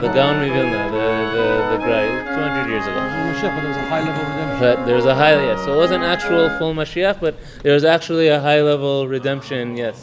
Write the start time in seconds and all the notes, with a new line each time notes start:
0.00 F#3 D#4 A4 F#5
0.45 E3 E4 G#4 G#5
0.89 A3 C#5 F#5
1.35 B3 D#4 B4
1.56 A4
1.78 C4 G#4 G#5
2.23 C#4 F5
2.67 G#3 D#5
2.91 C4
3.09 C#3 C#4 F5
4.45 C#4
4.65 C4
4.88 A#3 A#4
5.13 G#3
5.32 F#3 D#5
5.77 G#3 C4 G#4
6.19 C#3 G#3 F5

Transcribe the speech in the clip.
The oh. Gaon Mivilna, the the the Gra, 200 years ago. There was no Mashiach, but there was a high level redemption. But there's a high, yes. So it wasn't actual full Mashiach, but there was actually a high level redemption, yes,